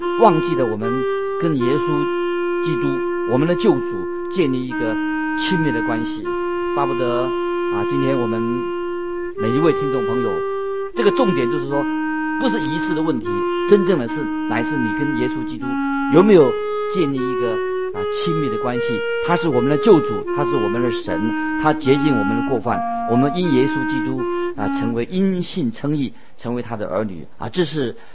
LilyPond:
\new Staff \with { instrumentName = "clarinet" } { \time 4/4 \tempo 4 = 77 f'4 g'4 f'2~ | f'2 dis'2 | f'1 | g'2 f'4 dis'4~ |
dis'4 f'4 dis'2 | cis'4 gis'4 fis'4 gis'4 | ais'4 gis'4 f'4 dis'4 | cis'4 ais4 dis'4 f'8 cis'8 | }